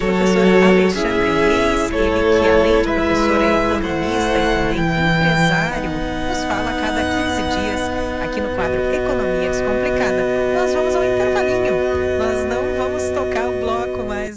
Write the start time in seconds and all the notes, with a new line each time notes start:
0.00 F#3 F#4 A4 C#5
0.94 C#4 E4 G#4 E5
1.90 A3 A4 C#5
2.84 G#3 B4 E5
3.82 A3 C5 F#5
4.75 E3 B4 G5
5.69 B3 D#4 F#5
8.57 F#4 D#5